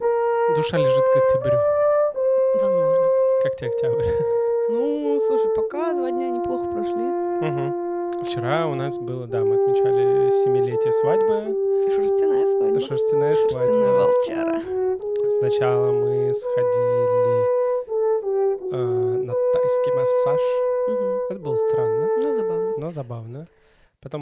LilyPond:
\new Staff \with { instrumentName = "horn" } { \time 4/4 \tempo 4 = 84 ais'4 c''4 d''4 c''4~ | c''4 ais'2 a'4 | f'1~ | f'4 g'2 a'4 |
g'2 a'4 b'4 | e'8 fis'8 gis'2 b'4~ | b'4 a'8 g'8 fis'4 b'4~ | b'2 a'2 | }